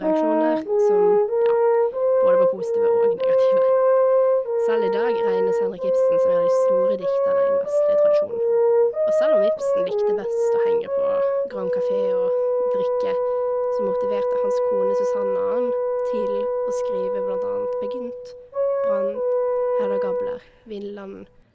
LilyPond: \new Staff \with { instrumentName = "horn" } { \time 4/4 \tempo 4 = 94 dis'4 gis'4 ais'4 c''4 | ais'4 c''2 ais'4~ | ais'4 c''2 cis''4 | d''4 ais'4 dis''4 cis''8 gis'8 |
ais'4 cis''4 b'2~ | b'1~ | b'1~ | b'4 cis''4 b'2 | }